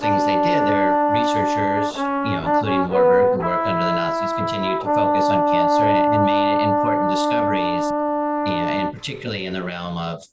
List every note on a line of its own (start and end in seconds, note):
0.00 1.94 D4
1.94 2.43 C#4
2.45 2.64 D4
2.64 2.88 C#4
2.91 3.39 B3
3.41 4.84 E4
4.84 8.95 D4